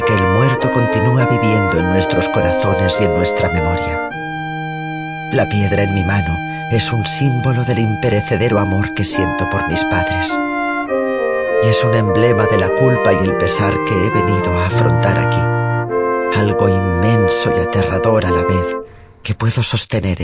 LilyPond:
<<
  \new Staff \with { instrumentName = "trumpet" } { \time 4/4 \tempo 4 = 102 d''4 dis''4 f''4 g''4~ | g''4 f''2 g''4~ | g''1~ | g''2.~ g''8 gis''8~ |
gis''8 g''4 f''4 dis''4.~ | dis''8 d''4 dis''4 d''8 c''4~ | c''4 ais'2 c''4 | d''2. c''4 | }
  \new Staff \with { instrumentName = "horn" } { \time 4/4 ais'4. a'8 ais'2 | c''2 ais'2~ | ais'1~ | ais'1~ |
ais'2~ ais'8 c''4.~ | c''8 ais'2.~ ais'8 | a'4 f'2.~ | f'1 | }
  \new Staff \with { instrumentName = "trombone" } { \time 4/4 f'4 dis'4 f'4 dis'4~ | dis'2 d'4 dis'4~ | dis'1~ | dis'2.~ dis'8 f'8~ |
f'8 dis'4 f'4 g'4 f'8~ | f'4. dis'8 f'8 g'4. | f'8 dis'8 d'2 c'4 | ais2. c'4 | }
  \new Staff \with { instrumentName = "tuba" } { \time 4/4 ais4 c'4 d'4 dis'8 d'8 | c'8 ais8 gis4 ais4 dis4~ | dis1~ | dis2~ dis8 dis'4 d'8~ |
d'8 dis'4 d'4 c'8 ais8 a8~ | a8 ais8 a8 g4 f8 dis4 | f4 ais,2 a4 | ais2. a4 | }
>>